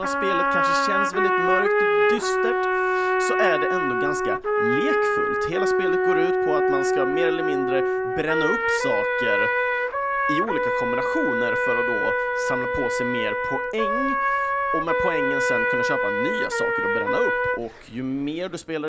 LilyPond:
\new Staff \with { instrumentName = "trumpet" } { \time 4/4 \tempo 4 = 109 cis'2 fis'4 gis'4 | fis'1 | gis'2 fis'2~ | fis'2. ais'4 |
b'2 cis''4 b'4~ | b'1~ | b'4 cis''2 b'4~ | b'2 ais'4 b'4 | }